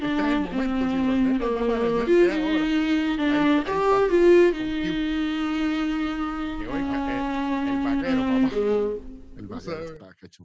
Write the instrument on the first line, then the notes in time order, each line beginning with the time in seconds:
viola
0.00 D4
0.52 C4
1.40 A#3
2.07 F4
2.29 D#4
3.18 D4
3.67 G4
4.09 F4
4.52 D#4
6.69 C#4
8.04 C4
8.51 G#3